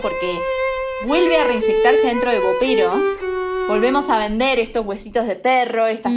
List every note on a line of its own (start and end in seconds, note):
0.00 1.06 C5
1.08 1.60 B4
1.60 2.11 A4
2.11 2.64 B4
2.66 2.91 A4
2.91 3.17 G4
3.20 4.26 F#4